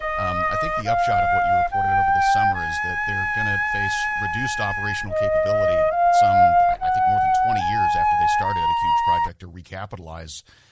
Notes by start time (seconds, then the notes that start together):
0.00 D#5
0.85 F5
1.71 G5
2.54 G#5
5.08 D#5
5.90 F5
6.78 F#5
7.58 G#5
8.42 A#5